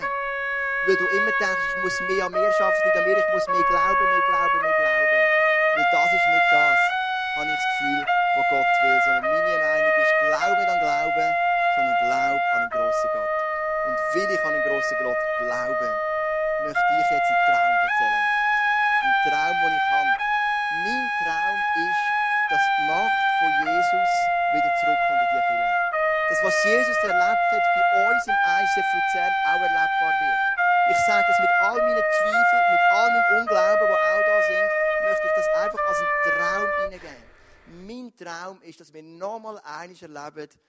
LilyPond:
\new Staff \with { instrumentName = "trumpet" } { \time 4/4 \tempo 4 = 52 cis''2 dis''4 cis''4 | dis''4 f''4 fis''4 f''4 | dis''4 f''2 dis''4~ | dis''2~ dis''8 f''4 gis''8~ |
gis''8 g''4 gis''2 g''8~ | g''8 f''2 dis''4 f''8~ | f''8 g''2 f''4 dis''8 | f''4 dis''2 d''4 | }